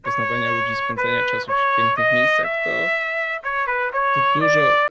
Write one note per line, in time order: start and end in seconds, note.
0.04 0.96 C#5
0.96 1.45 B4
1.47 1.96 C#5
1.96 2.43 D#5
2.43 3.41 E5
3.43 3.67 C#5
3.67 3.91 B4
3.92 4.40 C#5
4.40 4.88 D5